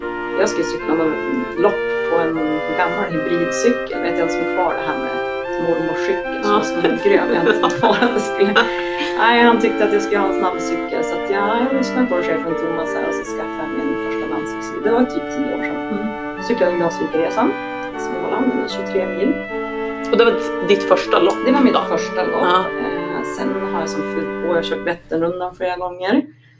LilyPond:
<<
  \new Staff \with { instrumentName = "trumpet" } { \time 4/4 \tempo 4 = 77 ais'4 c''4 d''4 f''4 | dis''4 f''4 g''4 a''4 | g''4 a''4 g''4 a''4 | g''4 f''2 e''4 |
d''4 cis''2 fis''4~ | fis''4 a''4 g''4 fis''4 | e''2 d''4 cis''4 | d''4. c''8 b'2 | }
  \new Staff \with { instrumentName = "clarinet" } { \time 4/4 f'2 ais'4 d''4 | c''4 b'4 c''2~ | c''1 | a'2 d''8 c''8 ais'8 a'8~ |
a'8 g'8 a'2.~ | a'2 b'4 fis'4 | b'4 a'4. g'8 a'4~ | a'4 g'8 fis'8 g'2 | }
  \new Staff \with { instrumentName = "viola" } { \time 4/4 d'4 f'4. g'8 gis'4 | g'4 f'4 g'4 f'4 | e'4 f'4 g'4 f'4 | e'4 f'8 e'8 d'4. cis'8 |
d'4 e'2 d'4~ | d'1~ | d'4 cis'4 d'4 e'4 | a4 d'2. | }
  \new Staff \with { instrumentName = "bassoon" } { \time 4/4 ais4 a4 ais4 b4 | c'4 d'4 e'4 f'4 | c'4 d'4 e'4 f'4 | cis'4 d'8 c'8 ais8 a8 g8 a8 |
ais4 a2 d'4~ | d'4 fis4 b4 a4 | g4 a4 ais4 a8 g8 | fis8 e8 d4 g2 | }
>>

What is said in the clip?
Jag skulle cykla någon lopp på en gammal hybridcykel. Vet jag som kvar det här med mormorscykeln som Ja. var snodgrön. Jag hade som kvar att det skulle... Nej, han tyckte att jag skulle ha en snabb cykel. Så att ja, jag lyssnade på chefen Thomas här och så skaffade jag min första landsvägscykel. Det var typ tio år sedan. Mm. Då cyklade jag Glasvikeresan i Småland. Den är 23 mil. Och det var ditt första lopp Det var mitt då? första lopp. Ja. Eh, sen har jag som fyllt på. Jag har kört Vätternrundan flera gånger.